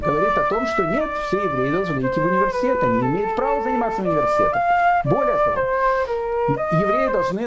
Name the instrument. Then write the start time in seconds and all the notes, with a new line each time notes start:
flute
0.01 D5
0.51 E5
0.99 D5
2.02 C5
2.52 B4
3.01 A4
4.04 D5
4.52 F5
5.05 D5
5.55 C5
6.06 A#4
6.56 D#5
7.07 C5